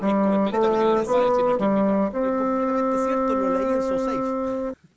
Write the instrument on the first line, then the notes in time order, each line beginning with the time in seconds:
bassoon
0.00 G3
0.51 A3
1.05 B3
1.58 G3
2.11 C4